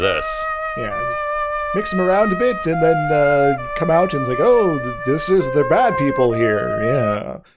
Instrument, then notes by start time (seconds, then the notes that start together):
flute
0.00 D#5
0.89 D5
1.77 D#5
2.71 F5
3.57 D5
5.38 C5
6.28 D#5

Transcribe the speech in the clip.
this. Yeah, just mix them around a bit and then uh, come out and it's like, oh, this is the bad people here. Yeah,